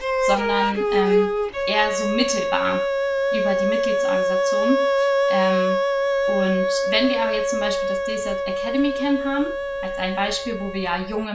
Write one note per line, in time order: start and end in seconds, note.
0.00 0.36 C5
0.36 0.74 A#4
0.75 1.50 G#4
1.53 11.25 C#5